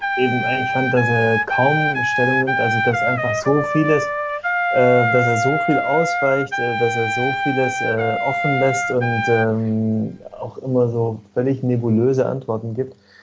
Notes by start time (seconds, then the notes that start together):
0.00 G5
0.95 G#5
1.49 G5
1.94 G#5
2.46 G5
2.93 F5
3.17 D#5
3.44 D5
4.42 F5
6.51 G5
7.97 F5
9.00 G5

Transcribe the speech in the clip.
eben eigentlich fand, dass er kaum Stellung nimmt, also dass einfach so vieles, äh, dass er so viel ausweicht, äh, dass er so vieles äh, offen lässt und ähm, auch immer so völlig nebulöse Antworten gibt.